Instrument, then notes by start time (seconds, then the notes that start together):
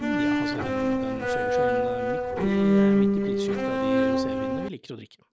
double bass
0.00 D4
0.61 C4
1.20 B3
2.39 G3
3.55 C4